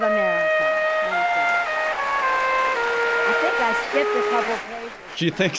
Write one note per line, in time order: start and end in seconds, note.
0.00 1.10 D#5
1.10 1.65 F5
1.65 1.93 D#5
1.96 2.21 C#5
2.21 2.75 C5
2.75 3.86 A#4
3.92 4.48 G#4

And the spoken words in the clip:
America. Thank you. I think I skipped a couple pages. She thinks